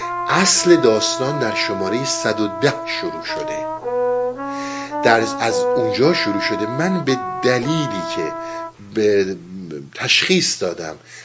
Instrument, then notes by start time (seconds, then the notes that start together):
trombone
0.00 F4
0.55 E4
3.27 D#4
3.83 B3
4.35 C#4
4.89 D4
5.18 C#4
5.46 B3
6.00 E4
7.07 F#4
7.64 E4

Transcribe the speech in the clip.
اصل داستان در شماره 110 شروع شده. در از اونجا شروع شده. من به دلیلی که به تشخیص دادم